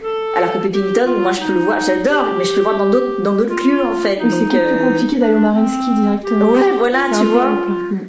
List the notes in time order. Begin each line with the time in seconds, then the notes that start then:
0.00 A4
0.71 G4
1.03 F4
1.37 D#4
2.07 G4
3.47 F4
4.16 D#4
5.17 D4
5.51 C4
6.21 G4
6.92 F4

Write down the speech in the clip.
Alors que Peepington, moi je peux le voir, j'adore, mais je peux le voir dans d'autres dans d'autres lieux en fait. Mais c'est euh, compliqué d'aller au Marinsky directement. Ouais, voilà, tu vois. Mm.